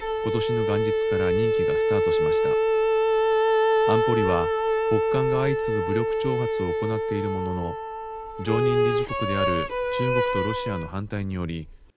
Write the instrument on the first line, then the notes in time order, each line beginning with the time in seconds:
violin
0.00 A4
8.45 G#4
9.08 C#5
9.69 B4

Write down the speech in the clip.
今年の元日から任期がスタートしました。安保理は北韓が相次ぐ武力挑発を行っているものの常任理事国である中国とロシアの反対により